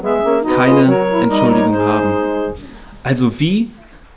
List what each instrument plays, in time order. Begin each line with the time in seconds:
0.00 bassoon G#3, saxophone B3 G#4, clarinet E5
0.21 bassoon A#3, saxophone C#4
0.40 bassoon B3, saxophone D#4 F#4, clarinet D#5
0.62 saxophone F4 G#4
0.84 bassoon F#3, saxophone F#4 A#4, clarinet C#5
1.08 saxophone E4
1.28 bassoon G3, saxophone D#4, clarinet D#5
1.50 clarinet C#5
1.69 bassoon G#3, saxophone G#4, clarinet C5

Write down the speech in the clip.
keine Entschuldigung haben. Also wie?